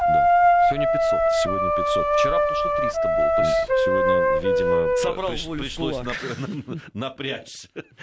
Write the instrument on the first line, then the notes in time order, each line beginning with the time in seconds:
flute
0.00 F5
0.74 E5
1.46 D5
2.93 E5
3.68 C5
4.42 B4